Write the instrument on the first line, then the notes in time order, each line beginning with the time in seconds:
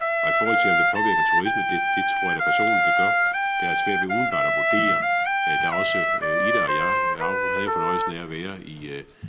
trumpet
0.00 E5
0.45 F5
0.94 A5
1.44 G5
2.39 F5
3.33 G5
4.09 F5
4.31 E5
5.02 F5
5.25 G5
5.71 E5
6.21 D5
6.67 C5
7.19 B4
7.66 A4